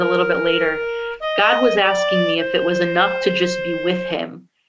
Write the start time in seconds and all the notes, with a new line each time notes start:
0.00 A#4
1.20 D#5
1.81 D5
2.37 C5